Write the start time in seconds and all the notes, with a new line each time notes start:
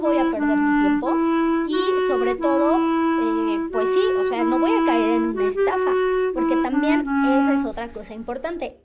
0.00 E4
0.35 D4
1.02 E4
1.69 F#4
2.38 E4
3.69 F#4
4.35 E4
5.34 F#4
5.54 G4
5.69 F#4
6.33 E4
6.69 D4
7.02 C#4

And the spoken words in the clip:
voy a perder mi tiempo y sobre todo eh, pues sí, o sea, no voy a caer en una estafa, porque también esa es otra cosa importante.